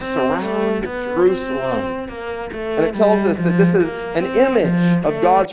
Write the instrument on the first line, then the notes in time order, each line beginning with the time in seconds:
cello
0.00 C4
0.41 A3
0.84 B3
1.27 C4
2.08 A#3
2.52 A3
2.93 G3
3.38 F3
3.80 A#3
4.19 C4
4.62 F3
5.03 A3